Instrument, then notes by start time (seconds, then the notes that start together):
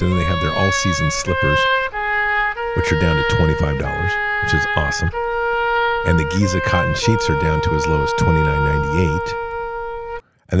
oboe
0.00 C#5
1.26 C5
1.92 G#4
2.55 A#4
3.83 G#4
5.12 A#4
6.40 C5
7.02 A#4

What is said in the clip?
And then they have their all season slippers, which are down to $25, which is awesome. And the Giza cotton sheets are down to as low as $29.98, and